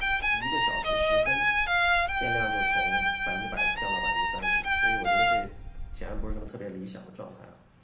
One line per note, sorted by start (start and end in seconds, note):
0.00 0.21 G5
0.21 0.41 G#5
0.41 0.83 A#5
0.84 1.25 D#5
1.25 1.67 G#5
1.67 2.08 F5
2.08 3.56 G5
3.56 3.76 G#5
3.76 4.39 A#5
4.42 4.63 G#5
4.64 5.04 G5
5.04 5.46 F5